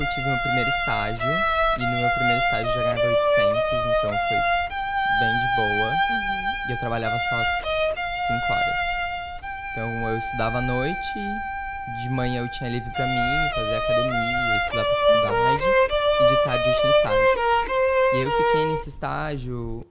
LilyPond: \new Staff \with { instrumentName = "violin" } { \time 4/4 \tempo 4 = 102 f''2 e''4 f''4~ | f''8 dis''8 d''4 dis''4 f''4 | g''1 | f''4 dis''8 f''2~ f''8 |
g''1~ | g''2 f''4 dis''4 | f''4 d''4 ais'8 c''8 d''4 | dis''8 d''8 c''8 ais'8 c''4 ais'4 | }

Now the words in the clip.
eu tive meu primeiro estágio. E no meu primeiro estágio eu já ganhava 800, então foi bem de boa. E eu trabalhava só 5 horas. Então eu estudava à noite, de manhã eu tinha livre pra mim, fazer academia, estudar pra faculdade, e de tarde eu tinha estágio. E aí eu fiquei nesse estágio